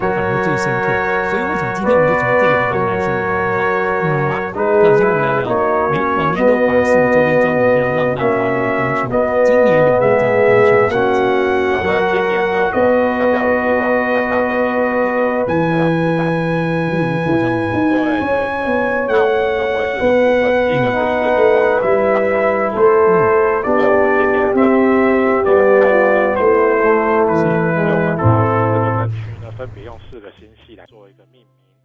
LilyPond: <<
  \new Staff \with { instrumentName = "trumpet" } { \time 4/4 \tempo 4 = 66 cis''2 d''4 cis''4~ | cis''4 b'4 cis''4 dis''4~ | dis''4 e''4 dis''4 e''4 | fis''2 dis''2~ |
dis''4 gis''2.~ | gis''4 fis''2. | e''4 c''4 d''4 e''4 | d''4 c''4 b'4 a'4 | }
  \new Staff \with { instrumentName = "horn" } { \time 4/4 ais'2 b'4 ais'4~ | ais'4 gis'4 fis'2~ | fis'2. gis'4 | fis'4 ais'4 b'2~ |
b'1 | cis''2 b'2~ | b'4 a'4 g'2~ | g'8 f'8 e'2. | }
  \new Staff \with { instrumentName = "trombone" } { \time 4/4 fis'1~ | fis'4 dis'8 e'8 dis'8 cis'8 b4~ | b4 cis'4 b2 | cis'4 fis'2.~ |
fis'4 e'2.~ | e'2. dis'4 | e'2 d'4 c'4 | b4. a4 gis8 c'4 | }
  \new Staff \with { instrumentName = "tuba" } { \time 4/4 fis2 b4 fis4~ | fis4 gis4 ais4 b4~ | b4 ais4 b4 gis4 | ais4 fis4 b2~ |
b4 e2 e'8 dis'8 | cis'8 b8 a4 b4. a8 | g4 a4 b4 c'4 | g4 a4 e4 a,4 | }
>>